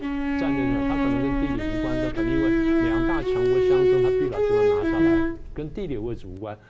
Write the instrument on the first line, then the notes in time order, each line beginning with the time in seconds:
viola
0.00 C#4
1.58 D#4
2.16 E4
3.21 F#4
4.33 G#4
4.82 E4